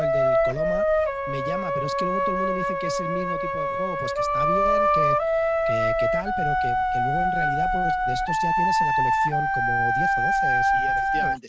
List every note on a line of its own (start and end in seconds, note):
0.00 0.52 E5
0.55 1.06 D#5
1.06 4.15 C#5
4.15 5.19 D5
5.19 6.22 E5
6.23 8.26 F#5
8.26 9.29 A5
9.30 11.37 G5